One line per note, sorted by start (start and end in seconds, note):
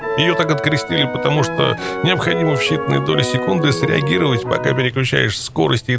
0.00 0.88 A3
0.00 0.88 E4
0.00 0.87 C#5
0.00 0.46 A5
0.47 1.36 F#5
0.87 1.32 B3
0.87 1.33 D#4
0.87 1.76 B4
1.32 1.77 E3
1.32 1.55 E4
1.32 1.77 G#5
1.55 1.76 D#4
1.76 2.23 F#3
1.76 2.21 C#4
1.76 2.22 A#4
1.76 2.22 F#5
2.22 2.66 G#3
2.22 2.66 B3
2.22 2.87 G#4
2.22 2.65 E5
2.65 3.10 A#3
2.65 3.10 C#4
2.65 3.08 C#5
2.87 3.53 F#4
3.08 3.53 B3
3.08 3.78 B3
3.08 3.53 D#5
3.53 3.98 E3
3.53 3.98 G#4
3.53 4.44 C#5
3.78 3.88 A#3
3.88 3.99 G#3
3.98 4.43 F#3
3.98 4.43 A#3
3.98 4.87 F#4
4.43 4.88 B2
4.43 4.89 D#4
4.43 4.90 B4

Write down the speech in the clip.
Ее так открестили, потому что необходимо в считанные доли секунды среагировать, пока переключаешь скорости и